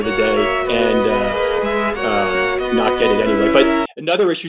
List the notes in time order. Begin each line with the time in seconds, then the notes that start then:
0.00 A#3 F#4 C#5 F#5
0.35 E5
0.64 B3 B4 D#5
1.29 A#3 G#4
1.61 G#3 E5
1.93 A#3 F#4 C#5 F#5
2.58 B3 B4 D#5
3.23 C#4 E4 E5
3.59 A#4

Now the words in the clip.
of the day, and uh, um, not get it anyway. But another issue.